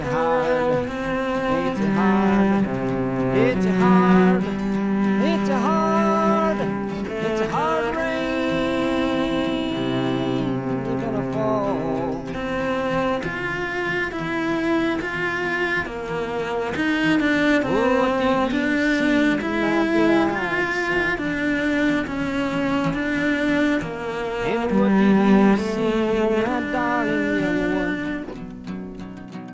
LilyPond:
\new Staff \with { instrumentName = "cello" } { \time 4/4 \tempo 4 = 68 b4 c'4 g4 c4 | fis4 g2. | a8 ais8 c'2 c4~ | c2 c'4 f'4 |
e'4 f'4 ais4 dis'8 d'8 | c'4 d'4 e'4 f'4 | d'4 cis'4 d'4 ais4 | g4 a4 d'2 | }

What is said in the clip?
a hard, it's a hard, it's a hard, it's a hard, it's a hard rain. Gonna fall. Oh, what did you see, my blue eyed son? And what did you see, my darling young one?